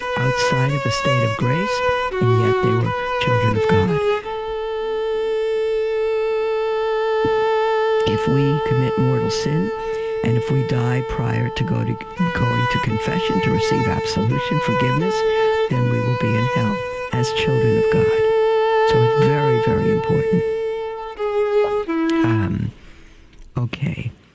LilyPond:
\new Staff \with { instrumentName = "violin" } { \time 4/4 \tempo 4 = 85 b'4 cis''4 b'4 fis'4 | b'4 a'8 gis'8 a'2~ | a'1~ | a'1~ |
a'4~ a'16 b'4 a'4.~ a'16~ | a'16 b'4 a'4 b'4.~ b'16~ | b'16 a'2.~ a'8.~ | a'2 gis'4 e'4 | }